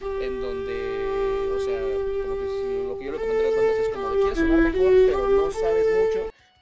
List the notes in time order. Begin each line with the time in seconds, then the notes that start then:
0.01 G4
3.17 A4
3.95 G4
4.34 E4
4.74 F#4
5.12 G4
5.54 A4